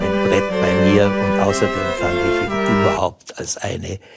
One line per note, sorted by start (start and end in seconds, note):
0.00 0.48 G3
0.00 0.49 G4
0.00 0.50 B4
0.00 1.47 D5
0.49 0.99 F#3
0.49 0.99 A4
0.49 1.00 C5
0.99 1.48 G3
0.99 1.97 G4
0.99 1.47 B4
1.47 1.73 C4
1.47 2.46 C5
1.47 1.97 E5
1.74 1.98 B3
1.97 2.46 A3
1.97 2.47 F4
1.97 2.49 F5
2.46 2.96 G3
2.46 2.97 G4
2.46 2.97 A#4
2.46 2.97 E5